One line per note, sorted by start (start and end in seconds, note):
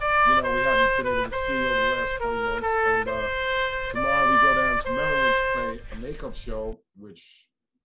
0.00 0.43 D5
0.43 1.04 C5
1.04 1.26 B4
1.31 2.20 C5
2.20 2.61 A#4
2.61 3.05 A4
3.06 3.94 C5
3.94 4.82 D5
4.84 5.73 C5